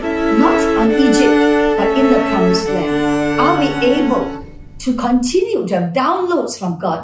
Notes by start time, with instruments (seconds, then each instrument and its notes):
0.00 cello C#4, viola E4, violin A4 E5
0.88 viola D4, cello D4, violin F#5
1.75 cello A3, viola C#4, violin E5
2.64 cello D3, viola D4, violin F#5
3.53 viola C#4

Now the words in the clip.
not on Egypt, but in the promised land? Are we able to continue to have downloads from God.